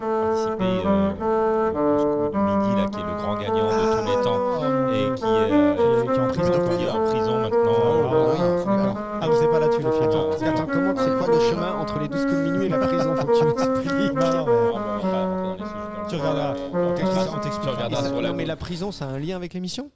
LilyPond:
\new Staff \with { instrumentName = "bassoon" } { \time 4/4 \tempo 4 = 104 a4 fis8 g8 a4 d4 | g4 gis4 a4 b4 | c'4 a8 d'8 ais8 c'8 f4 | a4 ais4 dis8 f8 g8 gis8 |
ais4 dis4 dis'8 cis'8 c'8 ais8 | gis4 cis'4 c'4 ais8 c'8 | cis'8 c'8 ais8 gis8 fis4 gis4 | cis4 f8 fis8 gis4 cis4 | }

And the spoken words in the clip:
participé, euh, aux 12 coups du midi, là, qui est le grand gagnant de tous Ah, les temps. non, oh mon Et Dieu. qui, euh, Qui, est- qui est en prison, quoi. qui est en prison maintenant. Ah, euh, bravo. Ah, super. d'accord. Ah, donc c'est pas là-dessus le film. Attends, Non, comment Ah, c'est est quoi le chemin là. entre les 12 coups de minuit et la prison Faut que tu m'expliques. Non, non, mais. Ah bon, on va pas rentrer dans les sujets dans le Tu sujet, là, regarderas. mais tu On t'expliquera- regarderas, on tu t'expliquera. regarderas Et ça- sur la non mais la prison, ça a un lien avec l'émission?